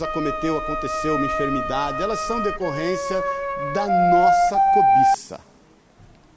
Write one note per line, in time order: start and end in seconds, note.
0.01 2.59 D#5
2.60 3.86 C#5
3.86 4.50 F5
4.52 5.14 G5